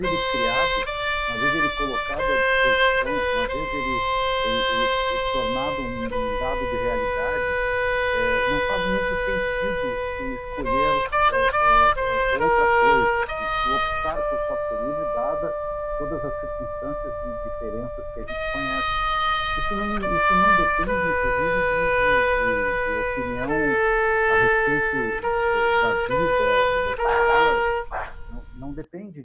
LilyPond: \new Staff \with { instrumentName = "oboe" } { \time 4/4 \tempo 4 = 69 c''4 d''4. c''4 b'8 | c''2. b'4~ | b'1~ | b'16 c''8 d''16 c''16 d''8 c''8 ais'4 dis''8.~ |
dis''16 d''2.~ d''8.~ | d''4 dis''2 d''4 | b'2. a'4~ | a'4 ais'4 b'4 ais'4 | }